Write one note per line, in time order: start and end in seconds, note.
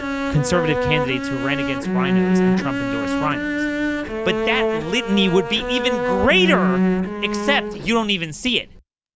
0.00 0.35 C#4
0.35 1.08 B3
1.08 1.82 C#4
1.84 2.58 F#3
2.61 3.31 C#4
3.31 4.05 D4
4.07 4.81 A3
4.81 5.55 A#3
5.60 6.29 B3
6.29 7.03 F#3
7.05 7.79 G#3